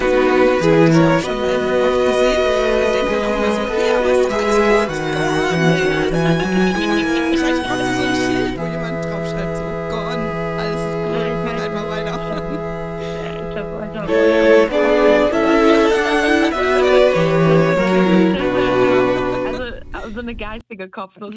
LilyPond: <<
  \new Staff \with { instrumentName = "violin" } { \time 4/4 \tempo 4 = 98 b'4. cis''8 dis''2~ | dis''2. e''4 | fis''2 gis''2 | fis''2 e''2~ |
e''1~ | e''2. cis''4 | d''4 e''4 fis''4 e''8 d''8 | cis''2 b'2 | }
  \new Staff \with { instrumentName = "violin" } { \time 4/4 fis'4 gis'8 ais'8 b'2~ | b'1~ | b'8 ais'8 b'2.~ | b'1~ |
b'1~ | b'2. a'4 | gis'4 a'2 b'4~ | b'4 ais'4 fis'2 | }
  \new Staff \with { instrumentName = "viola" } { \time 4/4 dis'4 e'4 fis'2~ | fis'4 gis'4 a'8 fis'8 gis'4 | fis'2. e'4~ | e'8 dis'4. gis'2~ |
gis'1~ | gis'2. e'4 | d'4 e'4 d'8 e'8 fis'4 | g'4 fis'8 e'8 d'2 | }
  \new Staff \with { instrumentName = "cello" } { \time 4/4 b4 e4 b2 | a4 gis4 b4 gis4 | dis4 e8 dis8 e8 fis8 gis8 ais8 | b8 b,4. e2~ |
e1~ | e2. a4 | b4 cis'4 d'4 b4 | e4 fis4 b,2 | }
>>